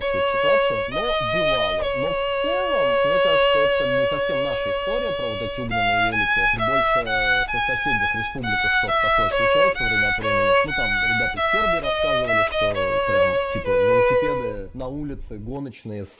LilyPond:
\new Staff \with { instrumentName = "violin" } { \time 4/4 \tempo 4 = 132 cis''2 dis''2 | cis''1~ | cis''1~ | cis''8 f''4 gis''4 e''4 fis''8~ |
fis''8 gis''2 fis''4 e''8~ | e''8 cis''4 fis''4 cis''4 fis''8~ | fis''4 e''4 dis''4 e''8 dis''8 | cis''2 b'2 | }